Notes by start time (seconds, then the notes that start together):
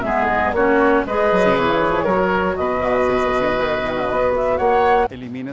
0.00 G#3 B3 G#4 E5
0.27 D#5
0.52 A#3 C#4 F#4 C#5
1.06 G#3 G#4 B4 D#5
1.31 F#3
1.57 E3 C#5
2.04 F#3 F#4 A#4
2.56 B2 B4 D#5
4.10 B3
4.36 E5
4.57 A#3 C#5 F#5